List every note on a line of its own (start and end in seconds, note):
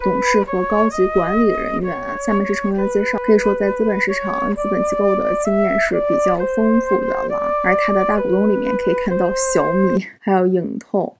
0.00 0.45 B4
0.46 0.90 C#5
0.90 1.81 D#5
1.82 2.73 C#5
2.76 4.07 B4
4.07 4.53 C#5
4.55 5.44 D5
5.44 5.90 E5
5.91 6.37 D5
6.38 7.29 C5
7.29 8.16 D5
8.16 9.07 B4
9.09 9.97 C5